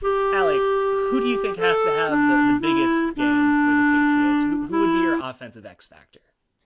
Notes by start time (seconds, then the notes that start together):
0.01 G4
1.57 A4
2.09 D4
2.59 E4
3.16 D4
4.69 E4